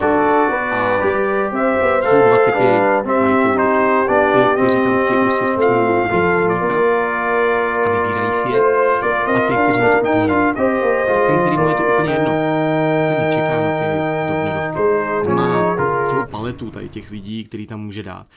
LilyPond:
<<
  \new Staff \with { instrumentName = "trumpet" } { \time 4/4 \tempo 4 = 118 d''2. e''4 | f''2 e''4 c''4 | d''4 dis''2 f''4~ | f''8. d''2.~ d''16~ |
d''8. c''4 d''8 dis''8 f''4 g''16~ | g''16 f''8 dis''2 d''4 g''16~ | g''1~ | g''4 c''4 cis''4 ais'4 | }
  \new Staff \with { instrumentName = "horn" } { \time 4/4 a'4 b'2 c''4~ | c''4 b'4 g'2~ | g'2. f'4 | a'4 ais'2.~ |
ais'8. c''4 ais'2~ ais'16~ | ais'8. c''2 ais'4~ ais'16~ | ais'1~ | ais'4 gis'2. | }
  \new Staff \with { instrumentName = "trombone" } { \time 4/4 fis'2 g'2 | a'4 d'4 c'4 dis'4 | d'4 c'2. | f'1~ |
f'2.~ f'16 d'8 dis'16~ | dis'16 f'8 g'4 f'2 dis'16~ | dis'1~ | dis'2 cis'8 dis'8 f'4 | }
  \new Staff \with { instrumentName = "tuba" } { \time 4/4 d'4 b4 g4 c'8 b8 | a4 g4 c'2 | b4 c'2 a4 | f4 ais2.~ |
ais8. a4 ais8 c'8 d'8 ais8 dis'16~ | dis'16 d'8 c'8 ais8 gis8 f8 ais4 dis16~ | dis1~ | dis4 gis4 f4 cis4 | }
>>